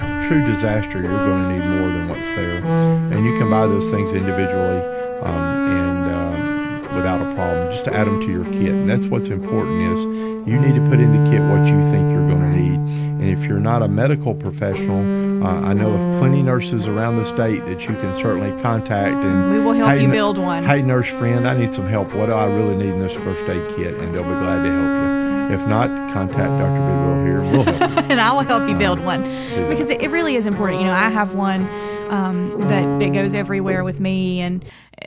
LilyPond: \new Staff \with { instrumentName = "double bass" } { \time 4/4 \tempo 4 = 57 d'4 cis'8 d'8 e'8 e8 a4 | b4 cis'4 d'8 cis'8 b8 a8 | g4 a4 d2~ | d2 g4 f4 |
ais4 c'4 cis'2 | c'4 ais4 gis4 cis'4~ | cis'4 cis2 cis'8 c'8 | ais8 gis8 fis4 gis4 cis4 | }